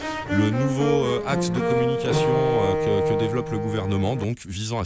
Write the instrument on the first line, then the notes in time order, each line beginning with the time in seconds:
double bass
0.00 D#4
0.27 D4
0.52 C4
0.78 A#3
1.04 G#3
1.29 F3
1.57 A#3
2.11 D#3